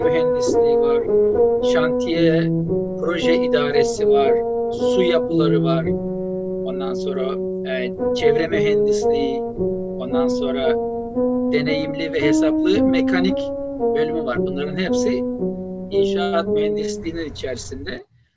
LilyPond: \new Staff \with { instrumentName = "tuba" } { \time 4/4 \tempo 4 = 113 b4 ais4 gis8 ais8 b4 | e4 fis4 b4 ais8 gis8 | ais4 b4 e4 fis4~ | fis2. b8 ais8 |
gis4 ais4 fis4 b4 | ais4 b4 cis'4 dis'4 | c'4 cis'4 ais4 fis4 | b4 fis4 g4 gis4 | }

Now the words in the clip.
mühendisliği var, şantiye proje idaresi var, su yapıları var. Ondan sonra e, çevre mühendisliği, ondan sonra deneyimli ve hesaplı mekanik bölümü var. Bunların hepsi inşaat mühendisliğinin içerisinde